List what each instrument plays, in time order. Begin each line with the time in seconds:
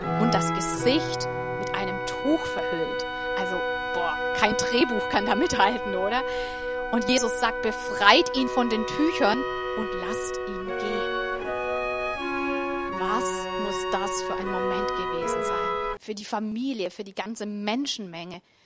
0.00 double bass E3, clarinet B3, flute G#4, oboe E5
0.42 clarinet E4
0.75 double bass B2, flute B4, oboe F#5
1.16 clarinet D#4
2.33 double bass B3
8.35 clarinet F#4, oboe D#5
10.65 double bass A#3, flute C#5, oboe F#5
11.39 double bass B3, flute D#5, oboe G#5
12.15 double bass C#4, clarinet F4, flute C#5
12.89 double bass F#3, clarinet F#4, oboe A#5
14.43 double bass B3, flute B4, oboe D#5
15.20 double bass A#3, clarinet G#4, oboe E5
15.41 double bass G#3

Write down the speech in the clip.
und das Gesicht mit einem Tuch verhüllt. Also, boah, kein Drehbuch kann da mithalten, oder? Und Jesus sagt, befreit ihn von den Tüchern und lasst ihn gehen. Was muss das für ein Moment gewesen sein? Für die Familie, für die ganze Menschenmenge.